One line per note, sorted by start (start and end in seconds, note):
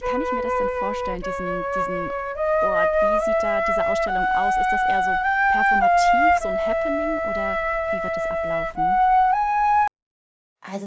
0.01 1.17 B4
1.22 2.35 C#5
2.35 3.19 D#5
3.19 4.06 E5
4.06 5.23 F#5
5.23 5.80 G5
5.80 6.39 F5
6.40 8.73 E5
8.75 9.32 F#5
9.32 9.88 G#5